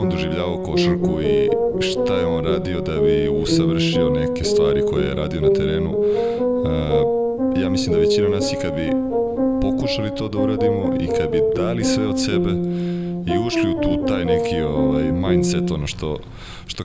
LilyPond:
\new Staff \with { instrumentName = "tuba" } { \time 4/4 \tempo 4 = 122 fis4. f8 fis8 gis8 ais8 fis8 | b4 fis4 gis4 e4 | b4 gis4 fis4 g4 | gis8 ais8 b4 ais4 c'4 |
gis4 cis'4 c'8 ais8 c'4 | cis'4 c'8 ais8 c'8 ais8 a8 f8 | c'4 f2 f'8 e'8 | d'8 c'8 ais4 c'4 f4 | }